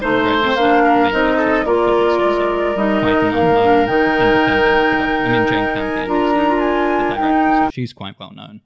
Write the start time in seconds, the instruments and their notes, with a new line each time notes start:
0.00 bassoon A3, clarinet D#4, oboe C5, flute C5
0.42 clarinet C4
0.55 bassoon A#3, clarinet D4, flute F5
0.83 oboe A#4
1.11 bassoon C4, clarinet D#4, flute D#5
1.37 oboe A4
1.65 bassoon A#3, clarinet F4, oboe A#4, flute D5
2.24 bassoon G#3
2.75 bassoon G3, clarinet D#4, flute D#5
3.03 bassoon D#3
3.30 bassoon A#3, flute F5
3.62 clarinet D4
3.86 bassoon D#3, clarinet D#4, flute G5
5.51 bassoon D#4
5.79 flute G#5
6.06 bassoon D4, clarinet F4, flute A#5
6.34 clarinet D#4
6.47 clarinet F4
6.59 flute G#5
7.15 clarinet D#4, bassoon D#4, flute G5